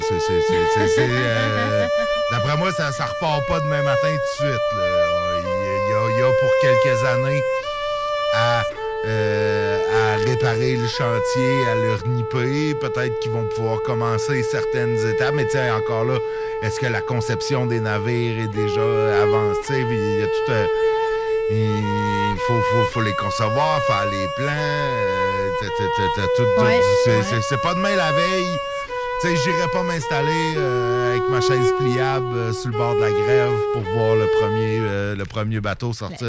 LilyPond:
\new Staff \with { instrumentName = "violin" } { \time 4/4 \tempo 4 = 55 a'4 d''2 cis''4 | d''4 c''2 d''4 | a'2 b'4 a'4~ | a'1~ |
a'4 gis'4 a'2 | ais'8 b'8 cis''4. b'4 ais'8 | b'4 cis''4. b'4 ais'8 | fis'2 gis'4 a'4 | }